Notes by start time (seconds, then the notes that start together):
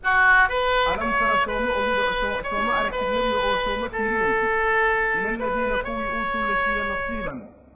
0.03 F#4
0.49 B4
1.00 C#5
1.47 B4
2.43 C#5
2.91 B4
3.92 A4
5.39 B4
5.84 C#5